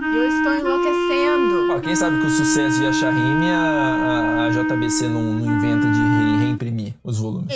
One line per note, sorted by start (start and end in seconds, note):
0.00 0.60 D#4
0.62 1.81 F4
1.81 5.41 D#4
5.43 6.58 D4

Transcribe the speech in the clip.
E eu estou enlouquecendo. Ó, quem sabe com o sucesso de Ashahime, a, a, a JBC não, não inventa de re- reimprimir os volumes.